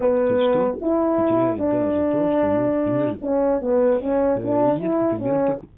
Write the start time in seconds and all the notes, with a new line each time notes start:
0.00 B3
0.81 E4
1.58 D4
3.21 C#4
3.61 B3
4.00 C#4
4.42 D4
4.79 E4
5.18 C#4